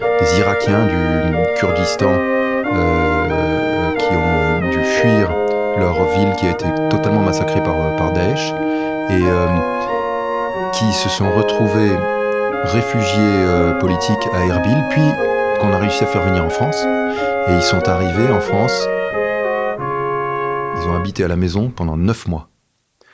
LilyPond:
<<
  \new Staff \with { instrumentName = "trumpet" } { \time 4/4 \tempo 4 = 91 f''4 g''4 f''4 dis''4 | f''4 g''4 f''4 dis''4 | f''2 g''2~ | g''2 gis''4 ais''4~ |
ais''4 gis''2 f''4~ | f''4 ais''4 gis''2 | f''4 fis''4 f''4 fis''4 | f''8 dis''4. cis''2 | }
  \new Staff \with { instrumentName = "horn" } { \time 4/4 d''4 dis''4 d''4 c''4 | ais'2~ ais'8 gis'8 g'4 | c''4 ais'2.~ | ais'2 cis''2~ |
cis''4 c''8 ais'8 c''4 cis''4~ | cis''2 dis''8 cis''8 c''4 | cis''4 dis''4 cis''4. c''8 | cis''4 c''4 gis'2 | }
  \new Staff \with { instrumentName = "trombone" } { \time 4/4 ais'2~ ais'8 gis'8 g'4 | f'4 dis'4 d'4 dis'4~ | dis'4 d'4 dis'2~ | dis'2 f'2 |
fis'4 dis'4 gis'2~ | gis'4 fis'8 f'8 dis'4 gis'4~ | gis'2. fis'8 gis'8 | ais'4 gis'8 fis'8 f'2 | }
  \new Staff \with { instrumentName = "tuba" } { \time 4/4 ais4 dis'4 ais4 c'4 | d'4 dis'4 ais4 c'8 ais8 | gis4 ais4 dis2~ | dis4 dis'4 cis'8 b8 ais4 |
fis4 gis2 cis'4~ | cis'8 c'8 ais4 c'4 ais8 gis8 | cis'4. c'8 cis'8 f'8 ais8 gis8 | fis4 gis4 cis2 | }
>>